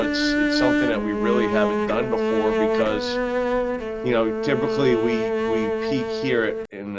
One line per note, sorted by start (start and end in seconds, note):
0.00 0.94 D4
0.94 1.89 G#3
1.90 2.86 A3
2.86 3.79 B3
3.79 6.65 A3